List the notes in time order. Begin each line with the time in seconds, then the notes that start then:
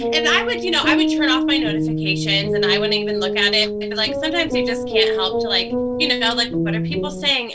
0.00 A#3
0.83 D#4
1.64 D#3
2.43 G#3
4.06 C#4
4.50 B3
4.90 A3
5.31 A#3
5.70 B3
6.50 E3
6.93 F#3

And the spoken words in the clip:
and I would, you know, I would turn off my notifications and I wouldn't even look at it. But like, sometimes you just can't help to like, you know, like, what are people saying?